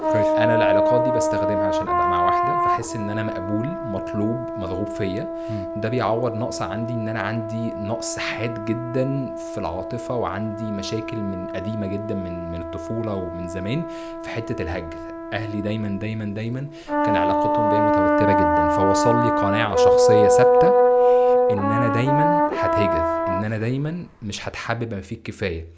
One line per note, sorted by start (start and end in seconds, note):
0.00 1.86 D#4
1.86 2.80 F4
2.83 16.87 E4
16.87 19.68 D4
19.69 21.57 B3
21.58 22.04 C#4
22.04 22.51 D4
22.52 23.46 E4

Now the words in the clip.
كويس. أنا العلاقات دي بستخدمها عشان أبقى مع واحدة فاحس إن أنا مقبول مطلوب مرغوب فيا. ده بيعوض نقص عندي إن أنا عندي نقص حاد جدا في العاطفة وعندي مشاكل من قديمة جدا من من الطفولة ومن زمان في حتة الهجر أهلي دايما دايما دايما كان علاقتهم بيا متوترة جدا. فوصل لي قناعة شخصية ثابتة إن أنا دايما هتهجر إن أنا دايما مش هتحبب ما فيك كفاية.